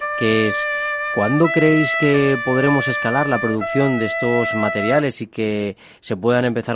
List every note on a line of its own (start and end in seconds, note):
0.00 1.43 D5
1.43 2.13 E5
2.13 3.56 D5
3.60 5.01 E5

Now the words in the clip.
que es ¿Cuándo creéis que podremos escalar la producción de estos materiales y que se puedan empezar